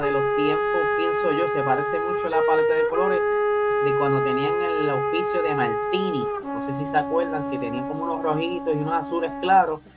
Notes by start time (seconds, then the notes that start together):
0.01 G#4
2.31 A#4
2.92 G#4
6.42 C#4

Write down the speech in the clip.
de los tiempos, pienso yo, se parece mucho a la paleta de colores de cuando tenían el auspicio de Martini. No sé si se acuerdan que tenían como unos rojitos y unos azules claros.